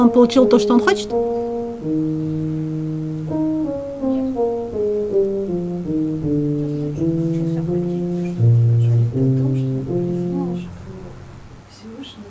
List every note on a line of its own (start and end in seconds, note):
0.00 0.36 A#3
0.36 1.09 G#3
1.09 1.81 A#3
1.81 3.27 D#3
3.30 3.64 D#4
3.64 4.00 C#4
4.00 4.35 C4
4.35 4.71 A#3
4.72 5.09 G#3
5.11 5.47 G3
5.47 5.84 F3
5.84 6.21 D#3
6.22 6.95 D3
6.97 7.66 E3
7.66 8.37 F3
8.37 9.10 A#2
9.13 9.86 C3
9.88 10.62 F3